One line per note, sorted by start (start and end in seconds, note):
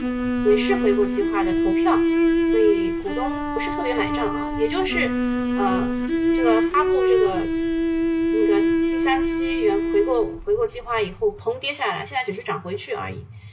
0.00 1.20 B3
1.20 3.04 E4
3.07 4.89 D4
4.89 6.08 B3
6.08 6.70 E4
6.71 7.32 F#4
7.32 10.39 E4